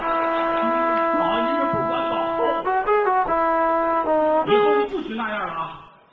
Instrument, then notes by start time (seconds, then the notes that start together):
trombone
0.00 E4
2.64 F#4
2.86 G#4
3.05 F#4
3.27 E4
4.05 D#4
4.47 G#4